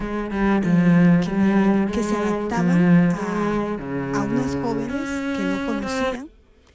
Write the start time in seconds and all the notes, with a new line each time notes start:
0.00 G#3
0.30 G3
0.64 F3
1.25 G3
1.87 G#3
2.56 F3
3.15 G#3
3.78 C#3
4.88 C#4
5.82 C4